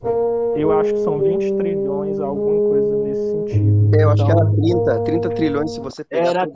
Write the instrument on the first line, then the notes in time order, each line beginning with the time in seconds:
tuba
0.04 A#3
0.61 G#3
1.17 G3
2.33 G#3
3.52 G#2
4.70 A#3